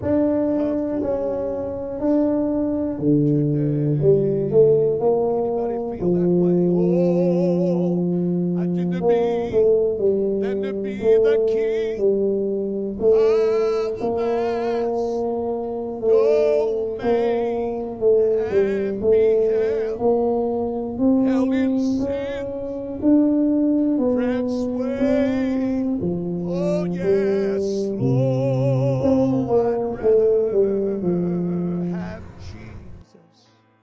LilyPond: \new Staff \with { instrumentName = "tuba" } { \time 4/4 \tempo 4 = 60 d'4 cis'4 d'4 d4 | g8 a8 ais4 f2~ | f4 ais8 a8 g4 a4 | g4 a4 ais2 |
a4 ais4 a8 g8 a4 | ais4 c'4 cis'4 d'4 | b4 c'4 f4 g4 | c4 c'8 ais8 a8 g8 f4 | }